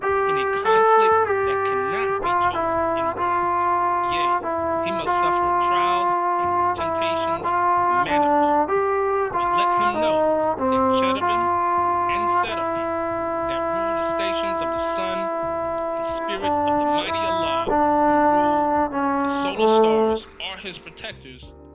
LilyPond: \new Staff \with { instrumentName = "trombone" } { \time 4/4 \tempo 4 = 95 g'4 a'4 g'4. f'8 | e'4 f'2 e'4 | f'2~ f'8. e'4 f'16~ | f'8. d'4 g'4 f'4 dis'16~ |
dis'8. c'4 f'2 e'16~ | e'1~ | e'2 d'4 e'4 | d'2 cis'4 a4 | }